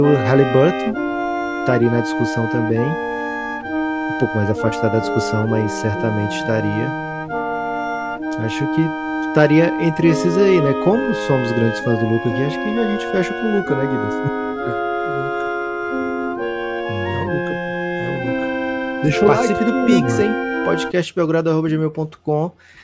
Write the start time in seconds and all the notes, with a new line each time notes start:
0.00 C4 G4 C5 D#5
0.92 D4 F4 A#4 F5
1.80 D#4 G5
2.72 A#3 D4 G#5
3.62 D#4 G5
4.54 A#3 D4 F5
5.00 G#3
5.45 G3 D#4 G5
5.94 F3
6.38 D#3
7.27 A#3 D4 F5
8.15 D#4 G5
10.00 C4 G#4 D#5
10.91 G#3 C5 G#5
11.80 C#4 F4 C#5
12.27 C4
12.73 A#3 F#5
13.63 C4 D#4 G#4
14.55 C#4 F4 F5
15.90 C4
16.35 A#3 C#5 G5
16.83 G#5
17.04 A#5
17.26 F3 C5 G#5
18.18 C4 E4 G5
19.09 A3 F4 F5
20.00 C4 A#4 G5
20.48 E4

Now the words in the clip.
O Halliburton estaria na discussão também. Um pouco mais afastado da discussão, mas certamente estaria. Acho que estaria entre esses aí, né? Como somos grandes fãs do Luca aqui, acho que a gente fecha com o Luca, né, Gibas? Luca, Luca. É o. Luca, pô. É o Luca. Deixa o Participe like, do. Pix, hein? podcastbelgrado.gmail.com